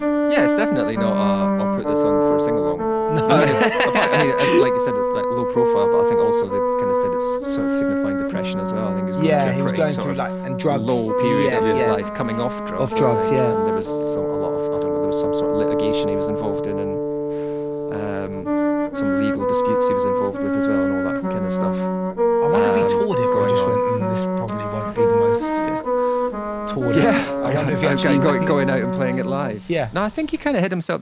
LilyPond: \new Staff \with { instrumentName = "bassoon" } { \time 4/4 \tempo 4 = 65 d'4 g4 d4 a4 | b2 ais4 b4 | cis'4 fis2. | b8 a8 gis4 a4 d4~ |
d1 | d'8 cis'8 b4 cis'4 fis4 | ais4 b4 fis8 gis8 ais8 dis'8 | b8 gis8 cis'8 cis8 fis2 | }